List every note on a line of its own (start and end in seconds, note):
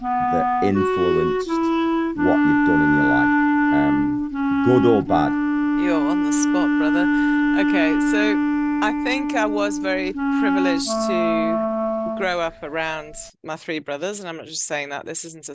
0.00 0.72 B3
0.72 1.44 F#4
1.45 2.14 E4
2.14 4.30 D4
4.30 5.02 C#4
5.06 10.12 D4
10.13 10.84 C#4
10.84 12.29 A3